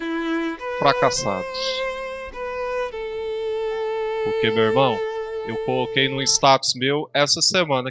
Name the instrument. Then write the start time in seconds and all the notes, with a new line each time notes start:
violin
0.00 E4
0.59 B4
1.15 C5
2.33 B4
2.91 A4